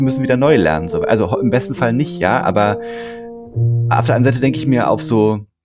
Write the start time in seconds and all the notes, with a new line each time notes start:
0.00 C4
0.45 A#3
0.89 A3
1.31 G3
1.76 F3
2.62 A#3
3.55 A#2
4.39 D#3